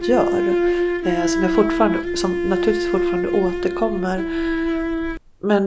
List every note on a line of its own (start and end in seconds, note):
0.00 1.03 F4
1.03 2.04 E4
2.04 4.11 F4
4.17 5.17 E4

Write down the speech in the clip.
gör. Eh, som jag fortfarande, som naturligtvis fortfarande återkommer. Men